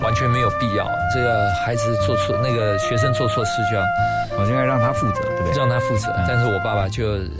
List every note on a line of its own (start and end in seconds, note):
0.00 0.84 D5
0.85 1.70 F5
1.72 2.57 D5
2.57 3.40 D#5
3.40 4.26 F5
4.29 5.14 D5
5.14 6.00 C5
6.02 6.84 F5